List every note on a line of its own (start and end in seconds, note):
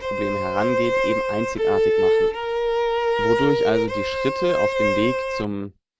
0.00 1.56 C5
1.57 2.33 A4
2.33 3.87 A#4
3.87 5.43 C5